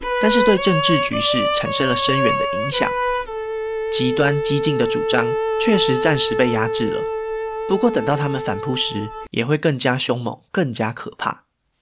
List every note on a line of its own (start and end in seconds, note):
0.02 0.56 B4
0.56 1.11 C#5
1.11 1.64 D5
1.64 2.72 C#5
2.72 3.26 B4
3.26 9.26 A4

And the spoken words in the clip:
但是对政治局势产生了深远的影响。极端激进的主张确实暂时被压制了，不过等到他们反扑时，也会更加凶猛、更加可怕。